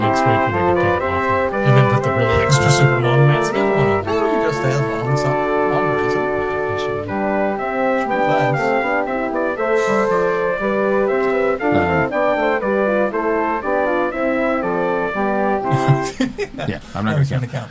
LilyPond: <<
  \new Staff \with { instrumentName = "trumpet" } { \time 4/4 \tempo 4 = 119 c''4. d''8 e''4 d''4 | e''4 f''4 d''4 e''4 | cis''2 d''2~ | d''2 b'4 e''4 |
g''4 f''4 e''8 d''8 e''4 | d''2 e''4 f''4 | g''4 d''4 c''4 d''4 | e''4 d''2 c''4 | }
  \new Staff \with { instrumentName = "flute" } { \time 4/4 g'4 a'8 b'8 c''4 b'4 | c''2 ais'2 | a'1~ | a'2 g'2~ |
g'2. c''4~ | c''4 b'4 c''8 b'8 a'4 | d''8 c''8 b'4 a'4 g'8 f'8 | e'4 a'4 g'2 | }
  \new Staff \with { instrumentName = "horn" } { \time 4/4 e'4 f'4 g'2~ | g'4 f'2 g'4 | e'4 f'8 e'8 fis'2~ | fis'2 d'4 c'4 |
d'4 c'8 d'8 e'4 a'4~ | a'4 g'2 f'8 e'8 | d'4 g'8 f'8 e'4 d'4 | c'2 b4 e'4 | }
  \new Staff \with { instrumentName = "bassoon" } { \time 4/4 c'4 f4 c'4 g4 | c'8 ais8 a4 ais8 a8 g4 | a2 d2~ | d2 g4 c'4 |
b4 a8 b8 c'8 b8 a8 g8 | f4 g4 c'4 d'8 c'8 | b8 a8 g4 a4 b4 | c'4 f4 g4 c4 | }
>>